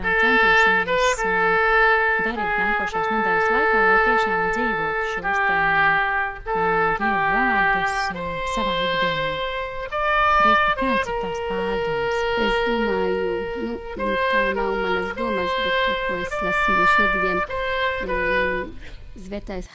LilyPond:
\new Staff \with { instrumentName = "oboe" } { \time 4/4 \tempo 4 = 103 a'4. b'8 a'2 | gis'4 a'2.~ | a'4 g'2 a'4 | g'2 c''2~ |
c''4 d''4. c''8 ais'4~ | ais'1 | c''4 ais'4 c''2 | d''2 c''4 b'4 | }